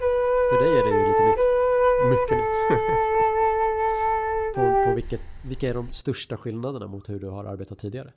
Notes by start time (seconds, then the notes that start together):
0.00 B4
0.90 A4
1.36 B4
2.27 A4
4.53 G4